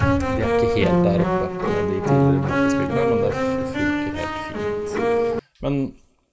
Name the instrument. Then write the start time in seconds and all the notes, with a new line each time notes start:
double bass
0.00 C#4
0.20 C4
0.41 A#3
0.81 F3
1.22 F#3
1.66 G#3
2.05 C#3
2.48 C#4
2.89 A#3
3.32 C4
3.74 D4
4.14 D#4
4.54 G#3
4.98 A#3